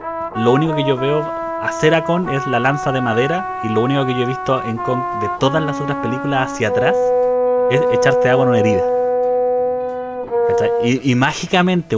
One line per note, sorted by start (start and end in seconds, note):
0.00 0.32 E4
0.33 0.65 F#4
0.67 0.96 D#4
0.96 2.22 E4
2.25 4.76 F#4
4.76 5.39 F4
5.41 6.64 C#4
6.64 10.27 B3
10.29 10.92 A#3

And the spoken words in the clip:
Lo único que yo veo hacer a Kong es la lanza de madera. Y lo único que yo he visto en Kong de todas las otras películas hacia atrás es echarte agua en una herida. Y, mágicamente